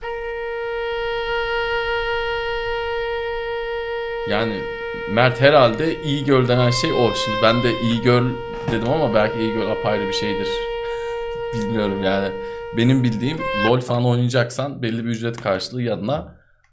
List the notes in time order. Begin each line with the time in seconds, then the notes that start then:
0.02 A#4
6.51 C5
7.95 A#4
13.38 C5